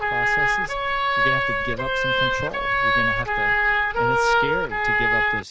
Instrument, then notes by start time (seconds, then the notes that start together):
oboe
0.00 G#4
0.68 C#5
1.77 C5
2.53 C#5
3.25 G#4
3.94 A#4
4.70 G#4